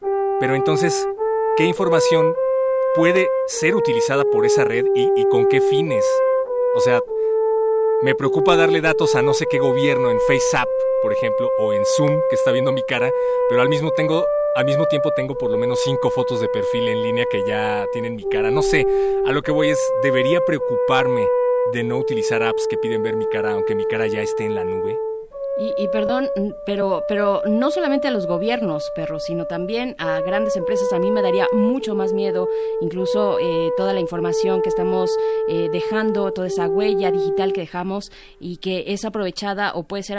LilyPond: \new Staff \with { instrumentName = "horn" } { \time 4/4 \tempo 4 = 51 g'4 a'8 b'8 c''4 ais'8 gis'8 | g'4 c''8 b'8 a'4 g'8 a'8 | b'4 c''2 b'8. c''16 | d''4 b'2~ b'8 g'8~ |
g'8 c''4 b'4 a'4.~ | a'4. cis''4 d''4.~ | d''4. cis''8 b'4 a'4 | b'4 a'2 g'4 | }